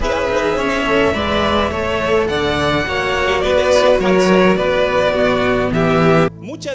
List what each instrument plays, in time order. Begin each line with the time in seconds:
0.00 cello E4, viola G#4, violin B4 E5
0.28 cello D#4
0.57 cello C#4, violin C#5
0.86 viola A4
1.13 cello G#3, viola B4, violin D5
1.70 cello A3, viola A4, violin C#5
2.27 cello D3, violin D5 F#5
2.86 cello A#3, viola F#4, violin C#5
3.40 cello B3, violin B4 D5
3.99 cello F#3, violin A#4 C#5
4.55 cello B3, violin B4 D5
5.13 viola B3, violin F#4
5.71 cello E3, violin G4 E5